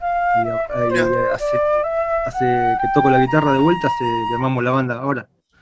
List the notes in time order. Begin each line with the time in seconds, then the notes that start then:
0.00 F5
0.43 E5
0.68 D5
0.89 C5
1.39 D5
1.83 E5
2.31 F#5
2.78 G5
3.26 A#5